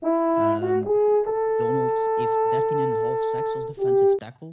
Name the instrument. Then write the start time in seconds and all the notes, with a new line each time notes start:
horn
0.02 E4
0.61 F#4
0.85 G#4
1.24 A4
3.77 G4